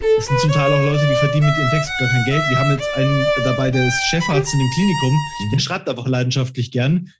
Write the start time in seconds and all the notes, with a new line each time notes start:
0.01 A4
0.27 B4
0.48 C#5
0.93 D5
1.41 E5
1.86 F#5
2.30 E5
2.79 D5
3.72 G5
4.19 B5
4.32 G4
4.45 A#5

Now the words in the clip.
Es sind zum Teil auch Leute, die verdienen mit ihren Texten gar kein Geld. Wir haben jetzt einen dabei, der ist Chefarzt in dem Klinikum, mhm. der schreibt einfach leidenschaftlich gern.